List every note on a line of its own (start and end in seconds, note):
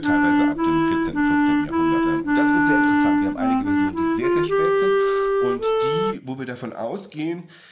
0.00 0.54 D4
0.54 1.10 E4
1.11 1.67 D4
1.68 2.23 E4
2.23 3.35 D4
3.35 3.62 C4
3.62 3.90 D4
3.93 4.19 E4
4.19 4.47 F4
4.47 5.58 G4
5.58 6.15 A4